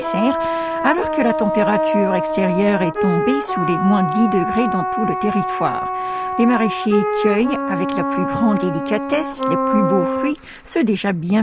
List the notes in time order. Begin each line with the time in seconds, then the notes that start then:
0.00 E4
1.00 D#4
2.95 G#4
3.47 F#4
6.90 G#4
7.42 C#4
9.36 C4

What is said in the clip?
serres, alors que la température extérieure est tombée sous les moins 10 degrés dans tout le territoire. Les maraîchers cueillent avec la plus grande délicatesse les plus beaux fruits, ceux déjà bien